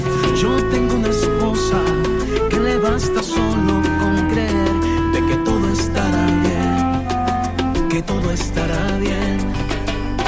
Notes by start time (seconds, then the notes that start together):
0.00 F#4
1.00 G#4
1.49 F#4
2.26 G#4
2.37 A4
2.49 G#4
2.97 F#4
3.27 E4
3.50 D#4
4.47 E4
6.01 D4
6.51 C4
7.01 B3
7.51 C4
7.74 E4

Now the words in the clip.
Yo tengo una esposa que le basta solo con creer de que todo estará bien, que todo estará bien.